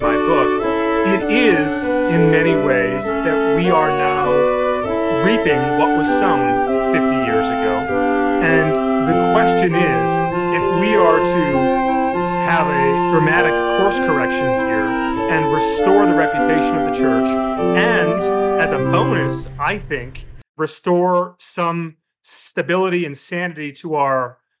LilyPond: <<
  \new Staff \with { instrumentName = "flute" } { \time 4/4 \tempo 4 = 99 d''4 e''4 fis''2 | e''2 fis''4 d''4 | e''4 fis''4 g''4 e''4 | f''2 e''4 f''4 |
g''4 a''2 g''4 | a''2 g''2~ | g''4 a''4 f''2 | e''4 d''2 c''4 | }
  \new Staff \with { instrumentName = "violin" } { \time 4/4 a'2. b'4~ | b'4 a'4 cis''4 b'4 | a'2 g'2 | a'4 g'2 a'4 |
c''1~ | c''2 d''4 c''4~ | c''8 ais'8 a'2 g'4~ | g'4 a'4 g'2 | }
  \new Staff \with { instrumentName = "clarinet" } { \time 4/4 fis'4 e'4 d'2~ | d'4 cis'4 fis'2 | e'4 d'2 c'4~ | c'4 d'4 c'2 |
g'4 f'2~ f'8 e'8 | f'1 | e'2 d'2 | c'4. b16 a16 b4 e'4 | }
  \new Staff \with { instrumentName = "tuba" } { \time 4/4 d'4 cis'4 d'8 cis'8 b8 a8 | g4 a4 ais4 b4 | cis'4 d'4 b4 c'4 | a4 b4 c'4 f4 |
e4 f8 g8 a8 f8 c'4 | f2 ais4 c'4~ | c'4 cis'4 d'4 b4 | c'4 f4 g4 c4 | }
>>